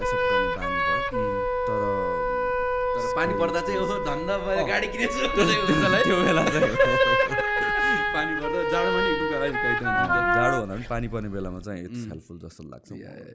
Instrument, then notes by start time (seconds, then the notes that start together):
oboe
0.00 B4
0.61 C#5
1.12 B4
5.04 C#5
6.73 C5
7.29 G#4
8.42 A#4
9.52 G#4
9.84 F#4
10.07 F4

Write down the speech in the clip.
एक्सेप्ट गर्ने बानी भयो। तर तर पानी पर्दा चाहिँ हो धन्दा गाडी किनेछु त्यो बेला चाहिँ पानी पर्दा जाडोमा नि एकदम हुन्छ जाडो भन्दा पनि पानी पर्ने बेलामा चाहिँ इट्स हेल्पफुल जस्तो लाग्छ